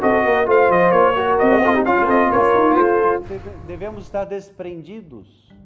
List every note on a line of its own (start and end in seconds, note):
0.00 0.24 C4
0.00 0.45 F#4
0.00 0.24 A4
0.00 0.47 D#5
0.24 0.46 A#3
0.24 0.47 A#4
0.45 0.69 A3
0.45 1.14 F4
0.45 1.16 C5
0.45 0.71 F5
0.69 0.92 F3
0.69 0.91 D#5
0.91 1.37 A#3
0.91 1.37 C#5
1.15 1.61 F#4
1.15 1.62 A#4
1.38 1.85 C4
1.38 1.84 D#5
1.62 1.75 F4
1.62 1.73 A4
1.73 1.85 D#4
1.73 1.85 G4
1.84 2.07 C#4
1.84 3.23 F4
1.84 2.04 F4
1.84 2.07 F5
2.04 2.30 C4
2.04 2.27 A4
2.04 2.31 D#5
2.29 2.54 C#4
2.29 2.75 A#4
2.29 2.76 C#5
2.54 2.75 D#4
2.75 3.20 F4
2.75 3.23 A4
2.75 3.21 C5